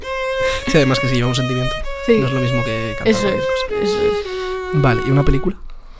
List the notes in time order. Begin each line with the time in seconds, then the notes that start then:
0.02 C5
0.60 C#5
1.21 D#5
1.83 C#5
3.07 C5
3.68 G#4
4.24 F#4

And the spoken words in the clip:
Sí, además que sí, lleva un sentimiento. Sí. No es lo mismo que cantar eso cualquier es, cosa. eso es. Vale, ¿y una película?